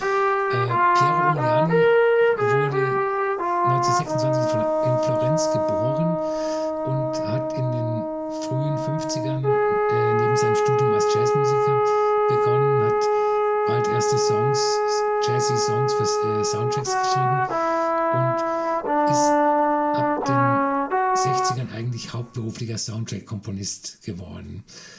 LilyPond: \new Staff \with { instrumentName = "trombone" } { \time 4/4 \tempo 4 = 89 g'4 f'4 dis'8 ais'4 gis'8 | g'4 f'4 dis'2~ | dis'1~ | dis'2 gis'2~ |
gis'1~ | gis'1~ | gis'4 fis'4 e'2 | d'2 cis'4 fis'4 | }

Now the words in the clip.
Äh, Piero Umiliani wurde 1926 in Florenz geboren und hat in den frühen 50ern äh, neben seinem Studium als Jazzmusiker begonnen, hat bald erste Songs, Jazzy Songs für äh, Soundtracks geschrieben und ist ab den 60ern eigentlich hauptberuflicher Soundtrack-Komponist geworden.